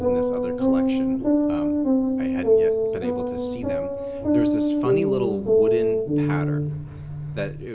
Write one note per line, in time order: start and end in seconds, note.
0.00 0.59 B3
0.59 1.20 C4
1.23 1.84 D4
1.84 2.43 C4
2.43 3.01 A3
3.01 3.62 B3
3.63 4.23 C#4
4.24 4.83 D4
4.83 5.44 G3
5.45 6.06 A3
6.06 6.67 D3